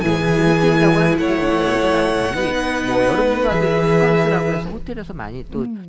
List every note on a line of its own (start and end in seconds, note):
0.00 1.18 E3
0.00 2.34 E4
0.00 1.19 G#4
0.00 1.15 G#5
1.18 2.33 A3
1.18 2.35 C#5
1.18 3.48 F#5
2.34 3.49 B3
2.34 3.49 D#4
2.34 4.66 B4
3.49 4.65 E3
3.49 4.64 G#4
3.49 4.65 E5